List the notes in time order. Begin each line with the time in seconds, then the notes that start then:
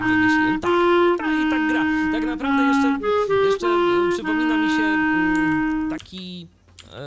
0.00 D#4
0.62 F4
1.18 D#4
2.39 C#4
3.00 G#4
3.27 G4
3.60 F4
4.21 D#4